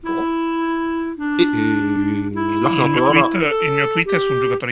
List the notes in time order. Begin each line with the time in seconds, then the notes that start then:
0.03 E4
1.16 D4
2.33 E4
3.46 A4
4.04 G4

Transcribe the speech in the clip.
po'. E, e il, la parola... tweet, il mio tweet è su un giocatore